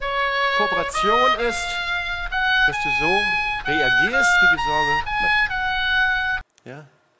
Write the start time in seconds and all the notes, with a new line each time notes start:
0.00 C#5
0.93 D#5
1.38 F5
2.31 F#5
2.72 G#5
3.64 F#5
4.12 F5
4.57 A#5
5.06 G#5
5.49 F#5